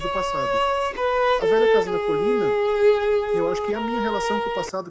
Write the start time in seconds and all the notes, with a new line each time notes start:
0.00 C#5
0.96 B4
1.41 A4
1.86 G#4
3.74 A#4